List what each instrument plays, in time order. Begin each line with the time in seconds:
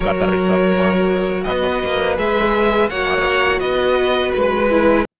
0.00 cello F#3, viola F#4, violin A#4 C#5
1.44 cello B3, violin B4 D#5
1.83 cello A#3
2.16 cello G#3, viola G#4, violin E5
2.89 cello A#3, viola F#4, violin C#5 F#5
3.59 cello B3, violin B4 D#5
4.33 cello G#3, violin B4
4.70 viola E4